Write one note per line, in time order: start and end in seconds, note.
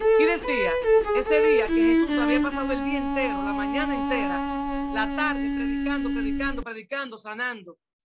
0.00 0.38 A4
0.43 0.83 B4
0.83 1.04 A4
1.04 1.25 G#4
1.25 1.66 A4
1.68 2.07 E4
2.07 2.49 D4
2.50 6.63 C#4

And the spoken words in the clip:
y decía, ese día que Jesús había pasado el día entero, la mañana entera, la tarde, predicando, predicando, predicando, sanando,